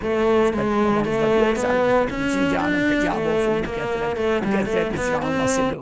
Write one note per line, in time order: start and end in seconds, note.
0.01 0.53 A3
0.53 1.04 G#3
1.04 1.55 A3
1.55 2.08 B3
2.10 2.60 C#4
2.60 3.11 D4
3.11 3.63 A3
3.65 4.16 A#3
4.16 4.42 A3
4.44 4.65 G3
4.65 4.91 A3
4.96 5.22 B3
5.22 5.73 C4